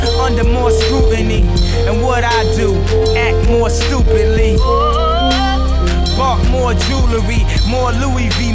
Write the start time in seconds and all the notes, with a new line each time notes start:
0.02 A#3
0.60 A3
1.17 F3
1.72 A#3
2.30 A3
2.57 G3
2.88 A3
3.45 A#3
4.05 A3
4.64 A#3
5.19 C4
5.80 F3